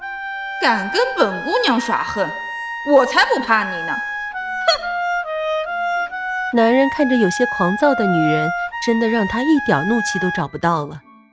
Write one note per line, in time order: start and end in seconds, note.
0.00 1.29 G5
1.29 1.72 G#5
1.75 3.48 A#5
3.48 4.32 G#5
4.32 4.76 F#5
4.81 5.24 F5
5.24 5.65 D#5
5.65 6.08 F5
6.09 6.53 F#5
6.54 6.97 A#5
6.97 7.83 G#5
7.83 8.70 F5
8.70 9.55 A#5
9.55 10.41 G#5